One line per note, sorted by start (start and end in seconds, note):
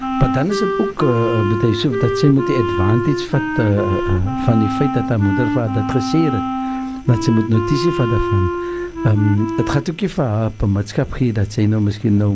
0.00 0.45 C4
0.46 0.93 G4
0.97 1.87 F4
1.87 2.34 G4
2.34 3.28 F4
3.28 3.73 D#4
3.73 4.20 F4
4.23 5.16 C4
5.16 5.62 D4
5.62 7.03 C4
7.04 7.50 E4
7.50 8.91 F4
8.91 9.13 E4
9.13 9.35 D4
9.35 9.82 E4